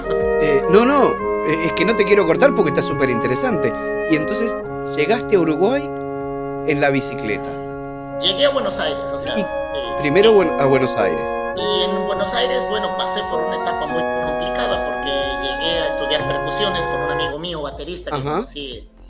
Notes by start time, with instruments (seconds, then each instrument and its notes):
0.00 tuba G3, trombone A#3, horn A#4, trumpet D#5
0.61 trumpet C#5
1.18 tuba G#3, trombone D#4, horn G#4, trumpet C5
1.76 tuba F#3
2.33 tuba F3, trombone C#4, trumpet C#5
2.91 tuba C#3
3.50 tuba G#3, trumpet D#5
4.06 trombone C4
4.63 tuba C#3, trombone C#4, trumpet F5
8.09 horn C#5
9.24 tuba C#4, trombone D#4, trumpet G#5
9.82 trombone F4
10.41 tuba B3
10.96 tuba A#3
11.55 tuba G#3, trombone F#4, trumpet A#5
12.16 tuba F#3
13.30 tuba A#3, horn D#5
13.59 horn F5
13.87 tuba B3, horn D#5, trumpet G#5
15.03 tuba C#4, horn C#5
15.61 trombone D#4
16.18 tuba C#3, trombone F4
16.75 horn B4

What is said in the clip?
Eh, no, no, eh, es que no te quiero cortar porque está súper interesante. Y entonces llegaste a Uruguay en la bicicleta. Llegué a Buenos Aires, o sea... Eh, primero a Buenos Aires. Y en Buenos Aires, bueno, pasé por una etapa muy complicada porque llegué a estudiar percusiones con un amigo mío, baterista, que conocí